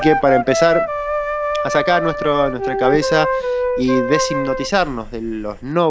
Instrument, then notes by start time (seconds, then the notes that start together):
flute
0.00 G5
0.22 F5
0.45 E5
0.86 D5
2.57 G4
3.00 C5
3.41 B4
3.87 C5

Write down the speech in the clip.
que para empezar a sacar nuestra cabeza y deshipnotizarnos de los no